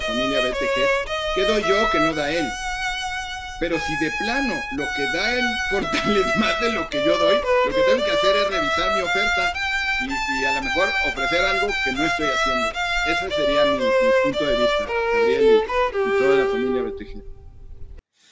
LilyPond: \new Staff \with { instrumentName = "violin" } { \time 4/4 \tempo 4 = 113 dis''4 cis''4 dis''4 e''4 | fis''2. gis''4~ | gis''4 fis''2 e''4~ | e''4 d''4 b'8 c''8 d''4 |
e''4 f''4 g''4 a''4 | g''4 f''4 g''8 f''8 e''4 | f''4 d''4 c''4 d''4 | ais'4 a'8 b'8 g'2 | }